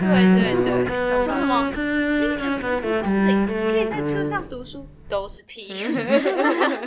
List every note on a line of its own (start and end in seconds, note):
0.00 0.42 F#3
0.42 0.86 B2
0.89 1.30 B3
1.30 1.73 C#4
1.74 2.39 D4
2.39 2.60 C#4
2.61 2.82 B3
2.82 3.04 A3
3.05 3.47 G3
3.47 3.91 A3
3.93 4.37 D3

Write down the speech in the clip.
对对对，说什么欣赏沿途风景，可以在车上读书，都是屁。